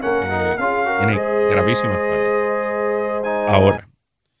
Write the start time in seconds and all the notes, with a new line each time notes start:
0.00 A#3 C#4 A#4 F#5
0.29 D#4
0.57 C#4 F4 G#4 F5
0.85 F#4 A#4
1.12 G#3 G#4 C5 D#5
3.23 D#4 G#5